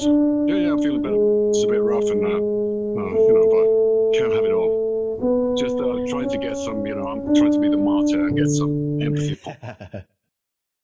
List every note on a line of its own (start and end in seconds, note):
0.00 1.03 D4
1.04 3.11 G#3
3.12 5.19 A3
5.21 6.22 B3
6.22 7.25 C#4
7.26 8.30 D4
8.30 9.33 D3